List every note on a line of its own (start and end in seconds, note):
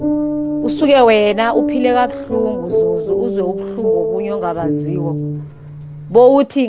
0.00 0.77 D4
0.80 1.52 C#4
1.52 1.90 D4
1.90 2.29 C#4
2.29 2.68 B3
2.70 3.05 A3
3.05 3.80 G3
3.80 4.57 A3
4.60 5.37 D3